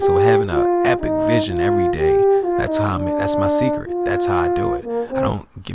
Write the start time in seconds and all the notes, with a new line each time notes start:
0.00 G4
0.51 F4
0.99 D#4
1.48 F4
1.96 G4
2.43 F4
2.65 D#4
2.90 D4
3.85 F4
4.83 A#3
5.09 C4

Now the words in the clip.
So having a epic vision every day, that's how I'm, that's my secret. That's how I do it. I don't